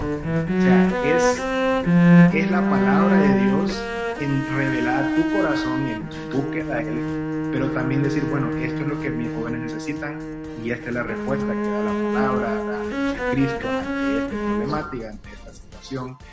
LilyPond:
\new Staff \with { instrumentName = "cello" } { \time 4/4 \tempo 4 = 130 d8 e8 fis4 b4 c'4 | f4 g2. | ais4 dis'2.~ | dis'4 dis2.~ |
dis1~ | dis1 | gis1 | cis'8 b8 ais8 c'8 cis'4 gis4 | }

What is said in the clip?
O sea, es, es la palabra de Dios en revelar tu corazón, en, en búsqueda de Él, pero también decir, bueno, esto es lo que mis jóvenes necesitan y esta es la respuesta que da la palabra, da Jesucristo ante esta problemática, ante esta situación.